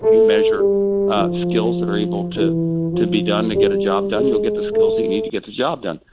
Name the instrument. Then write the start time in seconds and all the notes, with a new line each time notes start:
tuba
0.02 A3
0.57 G3
1.17 F3
2.35 E3
2.92 F3
3.53 G3
4.13 G#3
4.72 A3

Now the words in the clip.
If you measure uh, skills that are able to to be done to get a job done, you'll get the skills that you need to get the job done.